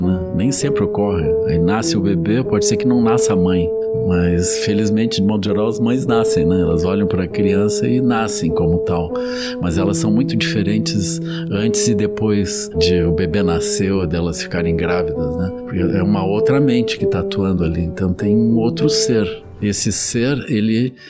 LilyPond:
\new Staff \with { instrumentName = "tuba" } { \time 4/4 \tempo 4 = 99 fis4 gis4 a4 e4 | gis4 a2.~ | a4 gis4 a2 | gis2 a4 b4 |
e2. gis4~ | gis4 a4 gis4 fis4 | gis8 a8 b4 e4 a4 | g4 fis4 gis8 e8 a4 | }